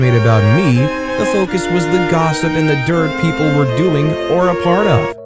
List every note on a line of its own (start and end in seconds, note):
0.00 0.73 A#3
0.00 0.74 A#4
0.00 0.74 C#5
0.00 0.73 G5
0.73 1.45 C4
0.73 1.47 D#4
0.73 1.46 C5
0.73 1.47 G#5
1.45 2.18 D4
1.45 2.22 F4
1.45 2.93 A#4
1.45 2.20 F5
2.20 2.93 D#4
2.20 2.96 D#4
2.20 2.91 G5
2.91 4.42 A3
2.91 3.66 C4
2.91 4.40 C5
2.91 3.64 F5
3.68 5.12 F4
3.68 4.40 D#5
4.40 5.12 A#3
4.40 5.12 A#4
4.40 5.12 C#5